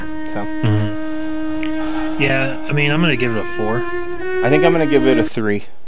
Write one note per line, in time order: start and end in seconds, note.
0.00 3.15 D#4
3.16 4.20 F4
4.20 4.73 F#4
4.74 5.27 D#4